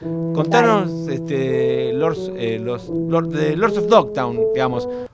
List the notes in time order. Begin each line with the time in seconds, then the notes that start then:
0.01 E3
1.46 A3
2.14 F#3
2.87 E3
3.63 G#3
4.34 A3
4.71 B3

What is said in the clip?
contanos este, Lords, eh, los, Lord- de Lords of Dogtown, digamos,